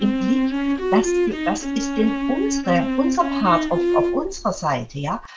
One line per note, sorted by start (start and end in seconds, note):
0.00 0.50 C4
0.50 0.77 C#4
0.78 1.04 F#4
1.04 1.31 F4
1.31 1.58 D#4
1.61 2.64 C#4
2.64 3.17 C4
3.20 3.44 C#4
3.44 3.70 D#4
3.70 4.24 F4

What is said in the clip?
im Blick, was, was ist denn unsere, unser Part auf, auf unserer Seite, ja?